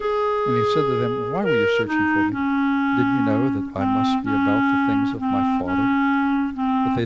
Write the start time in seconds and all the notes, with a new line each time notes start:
0.00 G#4
1.43 A#4
1.85 D#4
2.30 C#4
3.76 C4
4.22 C#4
5.17 C4
5.63 C#4
6.53 C4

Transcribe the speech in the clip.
And he said to them, Why were you searching for me? Didn't you know that I must be about the things of my father? But they